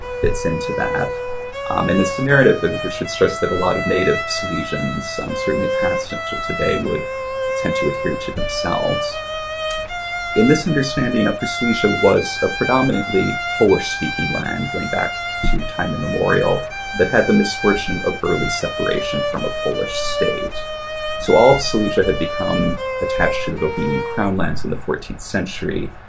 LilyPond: \new Staff \with { instrumentName = "violin" } { \time 4/4 \tempo 4 = 79 b'2 cis''4 dis''4 | e''2. c''4 | e''4 c''2 d''4 | dis''4 f''4 dis''4 f''4 |
g''4 f''4 g''4 f''4~ | f''8 dis''4. g''2 | f''8 dis''8 d''8 dis''8 d''4 dis''4 | f''8 dis''8 d''4 c''4 ais'4 | }